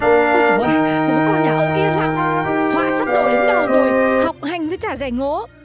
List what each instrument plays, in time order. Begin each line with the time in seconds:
0.00 tuba A#3, trombone D4, horn A#4, trumpet F5
0.60 tuba D#3, trombone D#4, trumpet G5
2.15 trombone F4
2.44 tuba D#4, trombone G4
2.75 horn C5
3.05 tuba B3, horn D5, trumpet F5
3.66 tuba C4, horn C5, trumpet D#5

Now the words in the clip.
Ôi trời ơi, bố con nhà ông yên lặng. Họa sắp đổ đến đầu rồi Học hành với trả rẻ ngố.